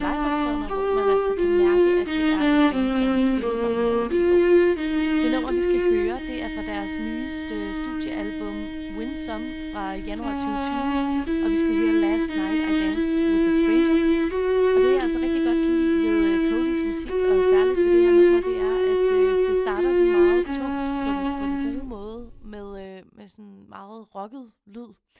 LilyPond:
\new Staff \with { instrumentName = "viola" } { \time 4/4 \tempo 4 = 88 d'4 g'4 f'4 dis'8 d'8 | c'4 ais4 f'4 dis'4 | f'4 dis'2.~ | dis'2. cis'4~ |
cis'8 e'4. dis'4 e'4~ | e'4 fis'4 e'2~ | e'4 fis'4 f'4 fis'4~ | fis'4 f'4 cis'2 | }